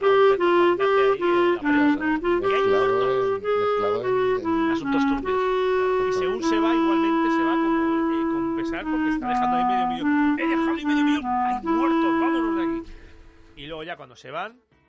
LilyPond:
\new Staff \with { instrumentName = "clarinet" } { \time 4/4 \tempo 4 = 150 g'4 f'4 g'4 f'4 | d'4 dis'8 f'8 g'2~ | g'8 gis'4. fis'4 e'4 | cis'4 fis'2. |
e'1~ | e'2 dis'4 b4~ | b4 d'4 e'4 d'4 | b4 e'2. | }